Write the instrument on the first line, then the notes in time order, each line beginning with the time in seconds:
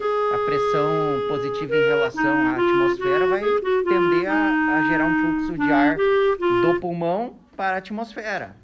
clarinet
0.00 G#4
1.68 A#4
2.14 D#4
2.54 F4
2.97 F#4
3.38 G#4
3.62 F#4
3.83 F4
4.25 D#4
5.56 D4
5.95 G4
6.38 F4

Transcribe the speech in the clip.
a pressão positiva em relação à atmosfera vai tender a, a gerar um fluxo de ar do pulmão para a atmosfera.